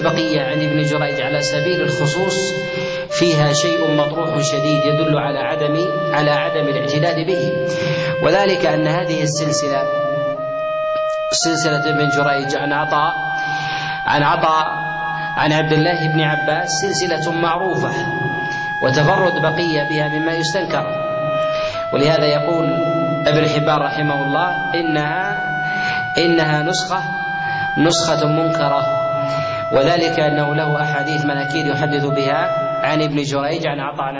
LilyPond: \new Staff \with { instrumentName = "clarinet" } { \time 4/4 \tempo 4 = 58 c''2. d''4 | dis''4 d''2 c''4~ | c''4 d''4 dis''4 f''4 | g''2 gis''4 g''4~ |
g''4 gis''2. | dis''4 e''2 g''4 | fis''2 g''4 e''4~ | e''4 fis''2 e''4 | }